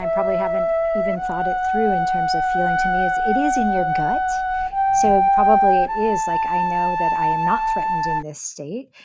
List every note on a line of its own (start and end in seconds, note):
0.00 1.16 E5
1.16 4.68 F#5
4.70 5.87 G5
5.87 8.22 A5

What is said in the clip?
I probably haven't even thought it through in terms of feeling. To me, is it is in your gut. So mm-hmm. probably it is like I know that I am not threatened in this state,